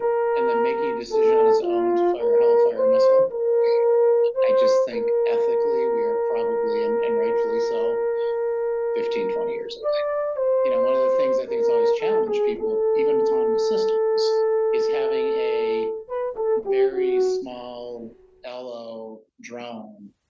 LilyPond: \new Staff \with { instrumentName = "horn" } { \time 4/4 \tempo 4 = 110 ais'2 a'4 f'4 | ais'4 c''4 ais'2 | c''4 ais'2.~ | ais'1~ |
ais'2 d''4 c''4~ | c''4 ais'4 a'8 gis'8 a'4~ | a'1~ | a'4. b'8 a'8 g'8 fis'4 | }